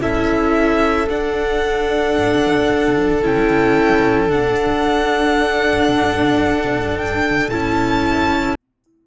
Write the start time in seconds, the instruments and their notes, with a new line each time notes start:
0.00 cello C#4, viola E4, violin A4 E5
1.08 cello D4, viola D4, violin F#5
3.22 cello C#4, viola E4, violin G5
4.28 viola D4, cello D4, violin F#5
6.97 violin G5
7.50 cello C#4, viola E4, violin A5